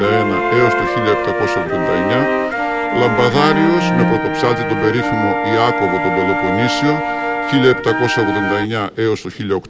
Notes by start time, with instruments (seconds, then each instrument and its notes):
0.00 cello A3, saxophone F4, trumpet C5 F5
0.85 cello A#3, trumpet D5
1.24 trumpet A#4
1.65 cello C4, saxophone D#4, trumpet G4 D#5
2.50 cello A#3, saxophone D4, trumpet A#4 F5
2.90 cello G#3
3.31 cello G3, saxophone D#4, trumpet G5
3.72 cello F3
4.15 cello D#3
4.95 cello A#3, saxophone D4, trumpet F5
7.82 saxophone D#4, cello D#4, trumpet G5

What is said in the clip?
71 έως το 1789, Λαμπαδάριος με πρωτοψάλτη τον περίφημο Ιάκωβο τον Πελοποννήσιο 1789 έως το